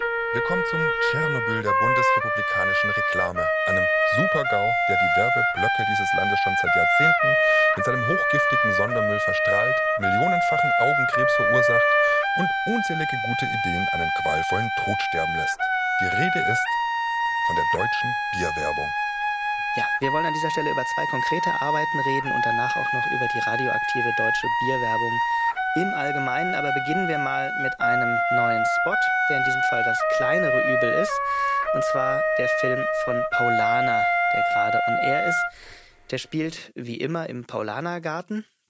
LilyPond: \new Staff \with { instrumentName = "trumpet" } { \time 4/4 \tempo 4 = 54 ais'4. c''8 d''4 dis''4 | f''4 g''4 f''8 dis''8 d''4 | dis''4 f''4 d''4 g''4~ | g''2 fis''4 ais''4 |
gis''2 ais''2 | gis''2 ais''4 fis''4~ | fis''4 f''4 fis''4 dis''4 | cis''8 dis''4. f''2 | }